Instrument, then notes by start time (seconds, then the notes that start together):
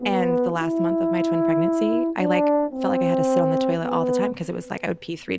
horn
0.00 B3
0.56 E4
2.17 D4
2.70 C4
3.82 B3